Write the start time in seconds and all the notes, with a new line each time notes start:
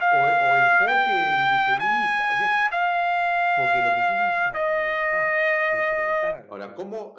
0.00 F5
0.87 G5
1.79 G#5
2.71 F5
4.53 D#5